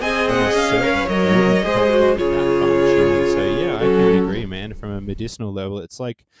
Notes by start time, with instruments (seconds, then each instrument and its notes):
0.00 cello C4, viola G#4, violin D#5 G#5
0.28 violin F#5
0.52 cello C#4, violin F5
0.82 viola A#4, violin C#5
0.94 viola B4
1.08 cello F#3, viola A#4, violin D#5
1.63 cello G#3, viola G#4, violin C5
1.89 viola F#4
2.17 cello C#3, viola F4, violin G#4 C#5
3.78 cello F#3, viola C#4, violin F#4 A4